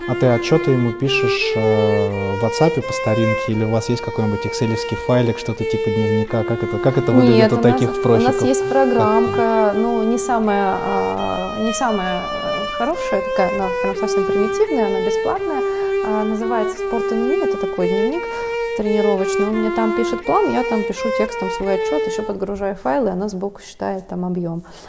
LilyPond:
\new Staff \with { instrumentName = "violin" } { \time 4/4 \tempo 4 = 86 f'4. g'8 a'4 ais'4 | c''4 ais'2. | a'4 f'2 g'4~ | g'2. ais'4 |
dis''4 d''4. c''4 b'8 | g'4 a'4 g'4. fis'8 | g'4. a'8 ais'4 a'8 g'8 | f'4 ais'4 c''8 ais'8 a'4 | }